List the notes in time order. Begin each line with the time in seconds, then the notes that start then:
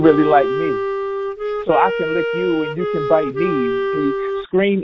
0.00 G4
1.36 G#4
1.66 A#4
2.76 G#4
3.33 G4